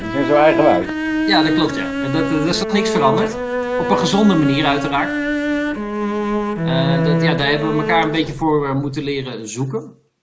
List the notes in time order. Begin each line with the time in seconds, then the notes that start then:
0.00 E4
0.85 D#4
1.66 C#4
2.50 A3
3.31 B3
4.11 C#4
4.95 D4
5.75 G#3
6.56 E3
7.40 A3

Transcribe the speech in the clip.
Die zijn zo eigenwijs. ja, dat klopt ja. En Dat, dat is nog niks veranderd. Op een gezonde manier uiteraard. Eh, dat, ja, daar hebben we elkaar een beetje voor eh, moeten leren zoeken.